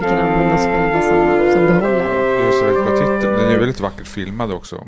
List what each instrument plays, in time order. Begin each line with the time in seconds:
0.00 bassoon F3, viola C4, flute A4, trumpet F5
0.91 bassoon D3, viola F4
1.36 flute B4
1.81 bassoon C3, viola G4, flute C5, trumpet E5
2.74 bassoon G3, trumpet D5
3.19 flute B4
3.41 viola F4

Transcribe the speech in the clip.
vi kan använda oss själva som, som behållare. Det är ju så väldigt bra titel. Den är väldigt vackert filmad också.